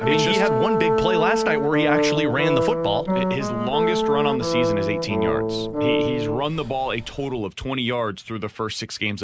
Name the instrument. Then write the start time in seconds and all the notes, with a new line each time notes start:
bassoon
0.00 A3
1.69 D3
2.35 E3
3.06 F#3
3.37 G#3
3.70 A3
4.39 E3
5.06 A2
5.72 D3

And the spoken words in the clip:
I mean, It's he had one big play last night where he actually ran the football. his longest run on the season is 18 yards. He he's run the ball a total of 20 yards through the first six games